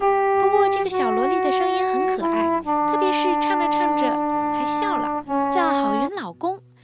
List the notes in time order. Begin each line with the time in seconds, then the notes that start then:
0.00 G4
0.89 F#4
2.17 E4
2.61 D4
5.24 C#4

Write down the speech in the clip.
不过这个小萝莉的声音很可爱，特别是唱着唱着还笑了，叫郝云老公，